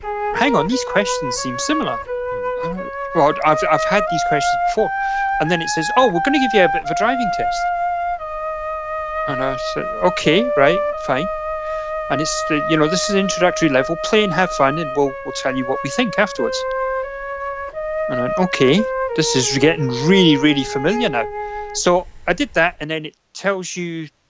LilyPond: \new Staff \with { instrumentName = "flute" } { \time 4/4 \tempo 4 = 88 gis'8 ais'8 b'4 cis''4 b'4 | cis''4 dis''4 f''4 g''4 | gis''4 g''4 f''2 | dis''2. d''4 |
dis''1~ | dis''2 cis''2 | c''4 cis''4 dis''4 cis''8 c''8 | ais'8 gis'8 ais'4 gis'2 | }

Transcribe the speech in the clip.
hang on, these questions seem similar. Mhm. Uh, well, I've I've had these questions before, and then it says, "Oh, we're going to give you a bit of a driving test." And I said, "Okay, right, fine." And it's the you know this is introductory level. Play and have fun, and we'll we'll tell you what we think afterwards. And I went, okay, this is getting really really familiar now. So I did that, and then it tells you